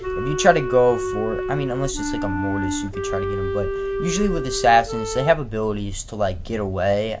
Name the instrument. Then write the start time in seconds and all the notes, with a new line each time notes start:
clarinet
0.00 F#4
1.93 D4
2.92 G4
4.85 A4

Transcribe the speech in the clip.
if you try to go for, I mean, unless it's like a Mortis, you could try to get him, but usually with assassins they have abilities to like get away